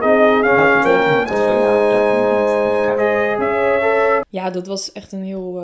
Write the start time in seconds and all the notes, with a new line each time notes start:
0.00 C4 D#4 G#4 D#5
0.42 C#4 F5
0.83 A#3 A#4 G5
1.25 G#3 D#4 C5 G#5
2.96 G#4 D#5
3.38 C#4 C#5 E5
3.81 A4